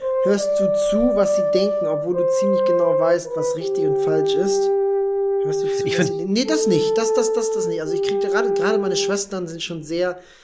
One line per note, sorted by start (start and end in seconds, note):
0.00 0.36 C5
0.37 2.13 D5
2.13 3.20 C5
3.24 3.59 B4
3.59 6.44 G4
6.44 7.83 A4
7.83 9.26 G4